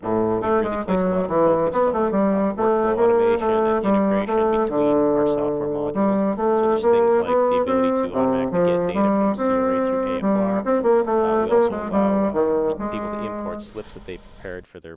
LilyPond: \new Staff \with { instrumentName = "bassoon" } { \time 4/4 \tempo 4 = 141 a,4 a8 gis8 fis4 e4 | b8 a8 g4 a4 ais4 | a4 g4 a4 d4~ | d2 g4 a4 |
ais4 b4 c'4 c4 | f4 g4 c'2 | g4 c'8 ais8 a4 ais8 gis8 | g4 dis4 gis2 | }